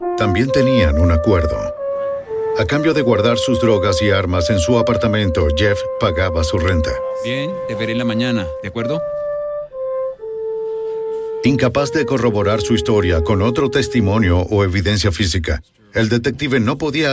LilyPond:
\new Staff \with { instrumentName = "horn" } { \time 4/4 \tempo 4 = 133 f'4 c''4 d''2 | cis''4 a'4 d''8 c''4.~ | c''4. d''2 c''8~ | c''1~ |
c''2.~ c''8 d''8~ | d''4. c''4 a'4.~ | a'2 ais'4 gis'4~ | gis'1 | }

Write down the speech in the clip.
también tenían un acuerdo. A cambio de guardar sus drogas y armas en su apartamento, Jeff pagaba su renta. Bien, te veré en la mañana, ¿de acuerdo? Incapaz de corroborar su historia con otro testimonio o evidencia física, el detective no podía